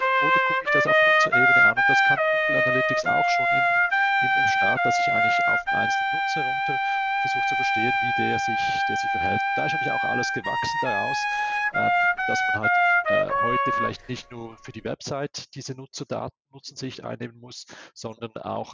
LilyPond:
\new Staff \with { instrumentName = "trumpet" } { \time 4/4 \tempo 4 = 138 c''4. d''8 dis''4 f''4 | g''4 dis''2 f''4~ | f''4 g''2 f''4~ | f''4 g''2.~ |
g''1~ | g''1 | ais''4 gis''2 f''4 | fis''4 f''4 dis''8 cis''4. | }